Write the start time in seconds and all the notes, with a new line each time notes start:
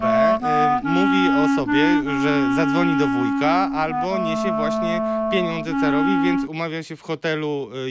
0.00 A3
0.40 B3
0.82 C#4
1.63 D4
2.03 C#4
3.86 B3
4.08 A3
5.67 C#4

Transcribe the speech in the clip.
B. y, mówi o sobie, że zadzwoni do wujka albo niesie właśnie pieniądze carowi, więc umawia się w hotelu y,